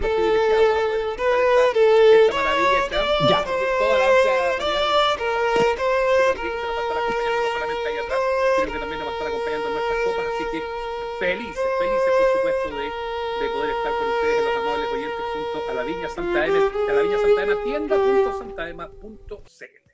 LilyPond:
\new Staff \with { instrumentName = "violin" } { \time 4/4 \tempo 4 = 104 a'2 b'4 a'4 | cis''4 d''4 c''2 | d''4 ais'4 c''4 ais'4~ | ais'2 c''4 ais'4~ |
ais'1 | c''2 ais'2~ | ais'1 | f'8 g'8 gis'2 g'4 | }